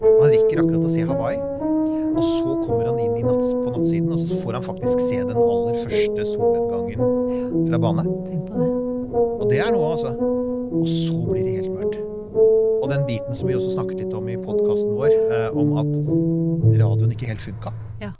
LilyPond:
\new Staff \with { instrumentName = "tuba" } { \time 4/4 \tempo 4 = 112 a4 e4 cis'4 dis'4 | e'4 ais4 b4 e4 | fis4 b4 ais4 gis4 | ais4 b4 e4 fis4 |
b4 ais8 gis8 ais4 b4 | e4 fis4 gis4 a4 | cis'4 fis2 gis4 | a4 d4 e4 a,4 | }